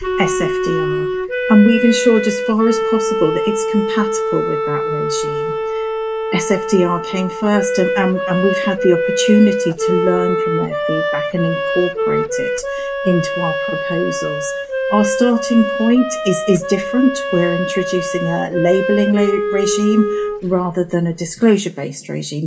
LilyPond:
\new Staff \with { instrumentName = "clarinet" } { \time 4/4 \tempo 4 = 94 fis'2 b'2 | a'1~ | a'2.~ a'8. b'16~ | b'8. cis''4 b'4. a'8.~ |
a'8. d''4 cis''4 a'8 b'8 cis''16~ | cis''2. c''4 | cis''4 dis''4 cis''2~ | cis''4 c''4 gis'2 | }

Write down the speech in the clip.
SFDR. And we've ensured as far as possible that it's compatible with that regime. SFDR came first and, and, and, we've had the opportunity to learn from their feedback and incorporate it into our proposals. Our starting point is, is different. We're introducing a labeling regime rather than a disclosure based regime.